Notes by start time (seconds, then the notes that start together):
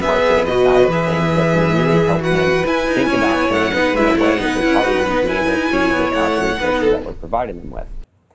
0.00 B3 G#4 B4 E5
0.45 B2 F#4 D#5
0.87 E3 G#4 E5
1.76 G#4
2.20 F#4 B4 F#5
2.65 E4 G#5
2.87 D#4
3.06 C#4 C#5
3.31 B3
3.49 A3 F#5
3.72 B3 D#4 B4
3.92 G#3 E4 E5
4.15 A3 C#5 F#5
4.38 B3 D#4 B4
4.60 C#4 E4
4.82 D#4 F#4
5.04 B3 D#4
5.26 E4 G#5
5.46 D#4
5.71 C#4 C#5
5.90 B3
6.12 A3 F#5
6.59 B3 D#4 B4
6.80 A4